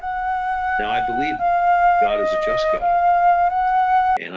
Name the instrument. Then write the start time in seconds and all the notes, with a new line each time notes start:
flute
0.00 F#5
1.38 F5
2.08 D#5
2.80 F5
3.49 F#5